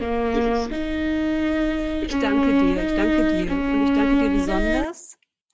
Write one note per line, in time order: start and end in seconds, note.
0.00 0.69 A#3
0.71 2.08 D#4
2.10 2.76 C#4
2.76 3.45 D#4
3.48 4.47 C#4
4.47 4.82 D#4